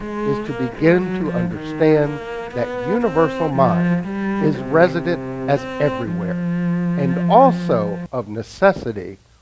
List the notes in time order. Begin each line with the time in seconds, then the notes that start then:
0.00 G#3
0.47 A#3
0.77 G#3
1.00 F#3
1.26 F3
1.52 D#3
2.03 A#3
2.51 B3
3.02 C4
3.53 F3
4.04 G3
4.56 C3
5.55 C4
6.05 F3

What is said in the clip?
is to begin to understand that universal mind is resident as everywhere and also of necessity